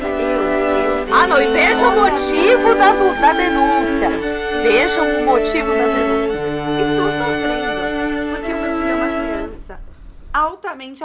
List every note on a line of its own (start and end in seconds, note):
0.00 1.06 B3
0.00 1.05 D4
0.00 1.07 G4
0.00 1.05 E5
1.06 2.11 A3
1.06 2.11 C4
1.06 2.09 A4
1.06 2.12 F#5
2.09 3.16 B3
2.09 3.17 D4
2.09 3.14 G4
2.09 4.21 G5
3.16 4.20 C#4
3.16 4.22 E4
3.16 9.47 A4
4.20 5.25 D4
4.20 5.54 D4
4.20 5.26 F#5
5.27 6.34 A3
5.27 6.29 E5
5.55 6.32 C#4
6.29 7.38 D3
6.29 8.43 D4
6.29 8.39 F#5
7.38 8.42 D4
8.42 9.48 C#4
8.42 9.50 E4
8.42 9.47 E5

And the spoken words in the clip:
a- eu, euzinho. Ah, não, e veja o a motivo da, du- da denúncia. Então, então. Veja o motivo da denúncia. Estou sofrendo porque o meu filho é uma criança altamente